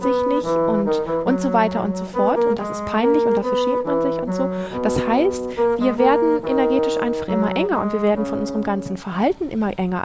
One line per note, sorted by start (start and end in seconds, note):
0.00 0.42 B3
0.42 0.84 E3
0.84 1.05 D#3
1.05 1.24 E3
1.24 2.10 F#3
2.13 2.34 B3
2.34 2.55 A#3
2.58 3.00 G#3
3.00 3.41 A#3
3.41 3.83 B3
3.83 4.26 E3
4.26 4.69 F#3
4.69 5.55 B2
5.56 5.77 A#3
5.79 5.97 G#3
5.97 6.40 A#3
6.42 7.27 D#3
7.27 7.69 F#3
7.70 8.13 G#3
8.13 8.98 C#3